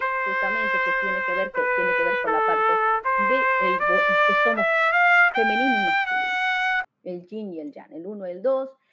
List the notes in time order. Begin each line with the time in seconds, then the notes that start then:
0.00 C5
1.54 B4
2.26 A4
3.04 C5
3.79 D5
4.56 E5
4.92 F5
5.34 G5
6.06 F#5